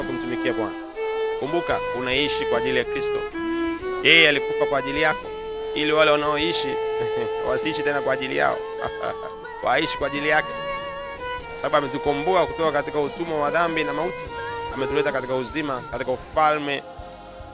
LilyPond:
\new Staff \with { instrumentName = "violin" } { \time 4/4 \tempo 4 = 126 e'2 a'4 b'4~ | b'8 a'4. gis'4 e'4 | fis'8 g'8 a'4 b'4 a'4~ | a'1~ |
a'1~ | a'8 b'8 cis''2~ cis''8 b'8 | ais'1 | b'2 ais'4 gis'4 | }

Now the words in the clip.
ya kumtumikia Bwana. Kumbuka unaishi kwa ajili ya Kristo. Yeye alikufa kwa ajili yako, ili wale wanaoishi wasiishi tena kwa ajili yao waishi kwa ajili yake, sababu ametukomboa kutoka katika utumwa wa dhambi na mauti, ametuleta katika uzima, katika ufalme